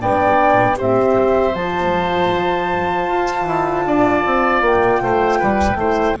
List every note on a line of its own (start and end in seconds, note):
0.00 0.78 B3
0.00 0.75 D4
0.00 0.77 D5
0.00 0.78 G5
0.75 1.54 C4
0.75 1.52 G4
0.75 3.85 C5
0.75 1.54 E5
1.54 3.08 F3
1.54 5.77 F4
1.54 4.62 A5
3.08 3.46 F4
3.46 3.85 E4
3.85 4.24 D4
3.85 5.02 D5
4.25 4.61 C4
4.61 4.99 A#3
4.61 6.16 G5
5.02 5.40 A3
5.02 5.38 C5
5.38 5.74 G3
5.38 5.77 B4
5.74 6.13 A3
5.74 6.16 E4
5.74 6.16 C5